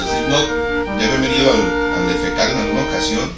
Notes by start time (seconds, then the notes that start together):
0.00 D#3 D#4 G4 G5
0.23 G#4
0.42 A#3 A#4 F5
0.66 D4
0.84 G3 D#4 G5
1.05 G#3
1.24 A#3 D4 F5
2.45 D#3 D#4 G5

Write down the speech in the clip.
Slipknot ya habían venido al, al de Fecal en alguna ocasión,